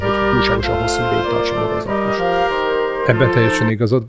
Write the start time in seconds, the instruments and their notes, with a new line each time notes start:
0.00 bassoon G3, clarinet G4, oboe A#4, flute D5
0.59 bassoon A3, clarinet F4, oboe C5, flute F5
1.23 bassoon A#3, flute D5
1.54 bassoon A3
1.85 bassoon G3, clarinet G4, oboe A#4, flute D#5
2.17 bassoon F3, flute F5
2.48 bassoon D#3, flute C5
3.09 bassoon F3, clarinet F4, oboe A4
3.40 clarinet D#4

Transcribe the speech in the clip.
hogy túlságosan hosszú ideig tartsa maga az aktus. Ebben teljesen igazad